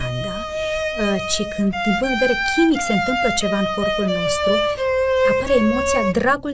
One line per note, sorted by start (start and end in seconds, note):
0.00 1.70 D#5
1.72 2.03 F5
2.03 2.71 G5
2.74 3.41 F5
3.41 4.07 D#5
4.07 4.75 D5
4.76 5.45 C5
5.45 6.14 C#5